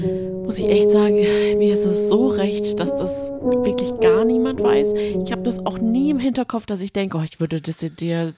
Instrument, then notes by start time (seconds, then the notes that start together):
tuba
0.00 F#3
0.60 G#3
2.84 C#4
3.43 B3
3.97 A3
4.57 G#3
5.11 F#3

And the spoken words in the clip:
muss ich echt sagen, mir ist es so recht, dass das wirklich gar niemand weiß. Ich habe das auch nie im Hinterkopf, dass ich denke, oh, ich würde das dir